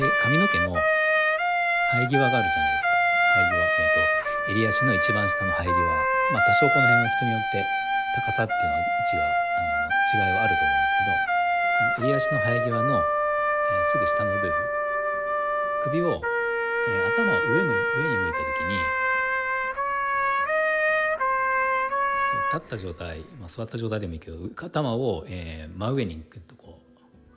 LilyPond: \new Staff \with { instrumentName = "trumpet" } { \time 4/4 \tempo 4 = 85 d''4 dis''4 f''4 g''4 | f''4 dis''4 d''2 | c''4 f''4 g''2 | f''2 g''2 |
f''4 dis''4 d''2~ | d''2. ais'4~ | ais'2 c''2 | cis''4 dis''4 c''4 cis''4 | }